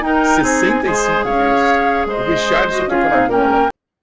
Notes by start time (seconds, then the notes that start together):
0.00 D#4 A#4 G5
0.42 C4 G#4 G#5
0.85 G#3 G#4 C5
1.23 C#4 C#5 F5
2.05 G#3 C5 D#5
2.70 F#4
2.86 C#4 F4 G#4 F5
3.08 C4 D#4
3.28 A#3 C#4 A#4 G5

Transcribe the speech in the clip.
65 vezes, o Richardson tocou na bola